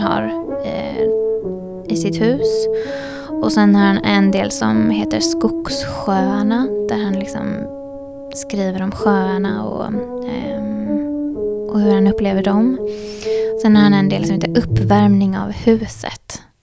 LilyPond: \new Staff \with { instrumentName = "tuba" } { \time 4/4 \tempo 4 = 127 e'4 cis'4 a4 fis4 | e4 a4 cis'4 dis'4 | e'8 dis'8 cis'4 dis'4 e'4 | cis'4 c'4 gis4 cis'4~ |
cis'2. a8 gis8 | fis4 b4 cis'4 d'4 | gis4 a4 fis4 gis4 | a4 d4 e4 a,4 | }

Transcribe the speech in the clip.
har eh, i sitt hus. Och sen har han en del som heter Skogssjöarna där han liksom skriver om sjöarna och, eh, och hur han upplever dem. Sen har han en del som heter Uppvärmning av huset